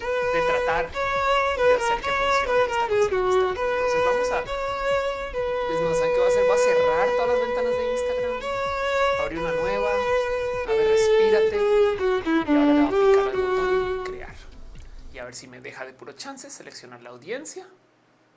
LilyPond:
\new Staff \with { instrumentName = "violin" } { \time 4/4 \tempo 4 = 135 b'2 cis''4. b'8 | ais'8 cis''4 b'8 ais'8 gis'8 fis'4 | b'2 cis''2 | b'1~ |
b'2. cis''4~ | cis''4 b'2. | a'2 gis'4 fis'8 e'8 | d'4 g'4 fis'2 | }